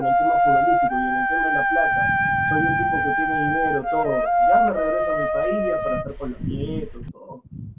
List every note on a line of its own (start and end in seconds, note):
0.00 0.88 F5
0.88 3.82 G5
3.82 4.04 F5
4.04 4.25 D#5
4.25 4.70 F5
4.72 6.08 D#5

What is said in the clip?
en el tema futbolístico y en el tema de la plata, soy un tipo que tiene dinero, todo, ya me regreso a mi país ya para estar con los nietos, todo.